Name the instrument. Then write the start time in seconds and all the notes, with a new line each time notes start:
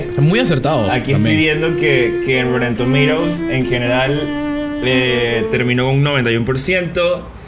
viola
0.00 F4
0.62 D4
1.06 D#4
1.52 F4
2.33 A#3
2.76 C4
3.18 D4
3.37 E4
3.62 F4
3.80 C4
4.05 D4
4.88 C4
5.05 A#3
5.28 A3